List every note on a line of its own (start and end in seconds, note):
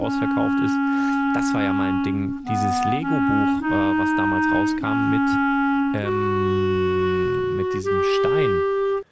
0.00 2.40 C#4
2.42 3.00 B3
3.00 3.60 C#4
3.60 4.79 D#4
4.79 5.99 C#4
6.02 7.82 F#4
7.83 9.03 G4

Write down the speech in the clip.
ausverkauft ist, das war ja mal ein Ding, dieses Lego Buch, äh, was damals rauskam mit ähm, mit diesem Stein.